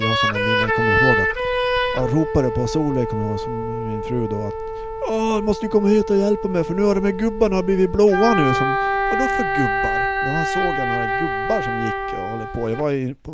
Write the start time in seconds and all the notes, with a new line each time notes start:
0.00 C#5
0.34 B4
0.66 A4
1.35 B4
2.00 A4
8.10 G4